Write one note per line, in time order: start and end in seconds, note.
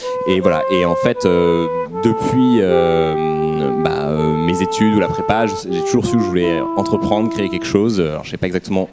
0.00 0.38 B4
0.40 1.13 C5
1.13 1.88 B4
1.89 2.63 A4
2.63 4.12 G4
4.12 5.62 A4
5.63 5.99 G4
5.99 6.35 F4
6.35 7.85 E4